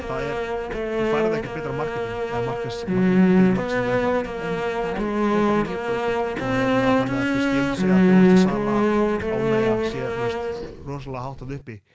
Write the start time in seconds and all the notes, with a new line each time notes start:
0.00 A#3
0.73 A3
1.45 A#3
2.86 F#3
3.56 B3
4.25 A#3
4.98 G#3
5.65 A#3
6.39 C4
7.07 C#4
7.77 F#3
8.49 G#3
9.21 A3
9.91 A#3